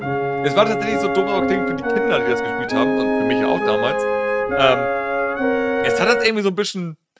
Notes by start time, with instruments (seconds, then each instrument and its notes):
0.00 tuba C#3, trombone C#4, horn G#4, trumpet F5
0.90 tuba C#4
1.37 tuba C4
1.79 tuba A#3, horn A#4, trumpet F#5
2.67 tuba C4, trombone D#4, horn G#4, trumpet G#5
3.57 tuba G#3, trombone G#4, horn C5
4.48 tuba C#4, horn C#5, trumpet F5
5.35 tuba C4, trombone A#4, trumpet F#5
5.84 tuba A#3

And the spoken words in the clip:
Es war tatsächlich so doof auch für die Kinder, die das gespielt haben und für mich ja auch damals. Ähm, es hat das irgendwie so ein bisschen